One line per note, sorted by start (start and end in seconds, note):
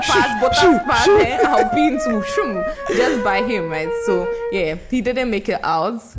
0.00 0.40 G#5
0.40 0.82 F5
0.82 1.25 G#5
1.28 1.68 F#5
1.68 1.90 F5
1.92 2.12 D#5
2.12 2.53 C#5
2.53 2.74 D#5
2.75 2.96 C#5
2.97 3.82 B4
3.82 4.66 A#4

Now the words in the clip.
passed, Bottas shoo, passed, then Alpine to shoom, just by him, right? So yeah, he didn't make it out.